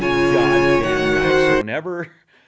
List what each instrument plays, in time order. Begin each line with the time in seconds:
0.00 cello C#3, viola F4, violin C#5 G#5
0.81 cello D#3, viola F#4, violin F#5
1.22 violin C5